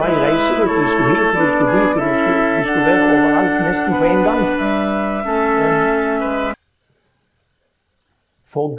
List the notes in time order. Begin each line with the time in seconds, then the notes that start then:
0.00 G#3 E4 B4 E5
0.66 A3 A4 C#5
1.34 B3 D4 D5
1.66 G#4
1.95 C#4 E4 A4 E5
2.63 D4 F#5
3.90 B3 B4
4.58 G3 E5
5.23 A3 C#4 A4
6.20 G#3 B4